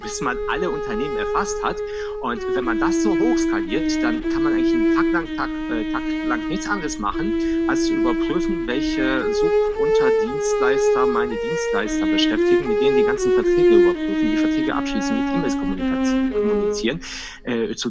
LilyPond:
\new Staff \with { instrumentName = "viola" } { \time 4/4 \tempo 4 = 114 gis'1~ | gis'8 fis'8 e'2 dis'4 | e'2 dis'2~ | dis'4. e'2~ e'8~ |
e'8 dis'4 gis'4 a'4 gis'8~ | gis'4. ais'4 dis'4 f'8 | gis'4 fis'8 f'4 dis'4. | cis'2 c'4 gis4 | }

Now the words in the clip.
bis man alle Unternehmen erfasst hat. Und wenn man das so hoch skaliert, dann kann man eigentlich einen Tag lang, Tag, äh, Tag lang nichts anderes machen, als zu überprüfen, welche Subunterdienstleister meine Dienstleister beschäftigen, mit denen die ganzen Verträge überprüfen, die Verträge abschließen, mit E-Mails kommunizieren äh, zu